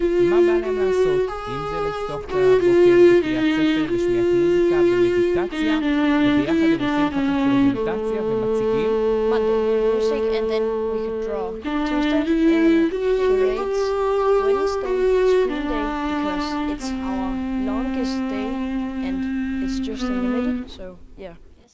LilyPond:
\new Staff \with { instrumentName = "viola" } { \time 4/4 \tempo 4 = 93 f'4 fis'4 gis'4. fis'8 | f'4 dis'4 f'2~ | f'8 dis'8 d'4 e'8 d'8 cis'4 | a1~ |
a2 d'4 e'4 | fis'4 g'2 fis'4 | d'2 c'2~ | c'2. b4 | }